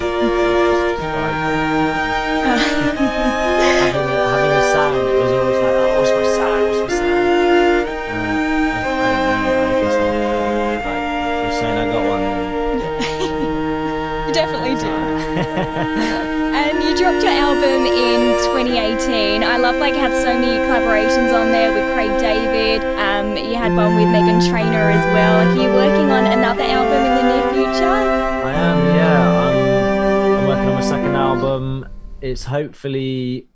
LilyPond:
<<
  \new Staff \with { instrumentName = "violin" } { \time 4/4 \tempo 4 = 61 d''4 g''2 gis''4 | g''4 dis''2 f''4 | g''2 f''2~ | f''4 g''2.~ |
g''4 ais''2 g''4~ | g''1 | a''4 g''4 d''8 e''8 f''4 | e''4 d''2. | }
  \new Staff \with { instrumentName = "violin" } { \time 4/4 ais'2. dis''4 | d''4 c''2 ais'4~ | ais'4 c''2 ais'4~ | ais'1~ |
ais'2 d''4 c''4~ | c''1~ | c''4 b'4 a'4 g'4~ | g'4 a'4 g'4. f'8 | }
  \new Staff \with { instrumentName = "viola" } { \time 4/4 f'4 dis'2~ dis'8 f'8 | g'2 gis'4 f'4 | dis'2. d'4~ | d'4 dis'2.~ |
dis'4 f'2 e'4~ | e'1 | f'4 g'2 c'4~ | c'2. b4 | }
  \new Staff \with { instrumentName = "cello" } { \time 4/4 ais4 dis4 dis'8 d'8 c'4 | b4 c'2 d'4 | dis'4 c'4 gis4 ais4~ | ais4 dis2. |
dis'4 d'4 ais4 c'4~ | c'1 | f4 e8 f8 g4 a8 b8 | c'4 f4 g2 | }
>>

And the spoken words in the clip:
that you just described there. So thank you. Uh. having a having a sound, it was always like, "Oh, what's my sound? What's my sound?" And uh, I I don't know. I guess I, I like if you're saying I got one, then yeah. Then you definitely do. and you dropped your album in 2018. I love like had so many collaborations on there with Craig David. Um, you had one with Meghan Trainor as well. Like, are you working on another album in the near future? I am. Yeah, I'm. I'm working on my second album. It's hopefully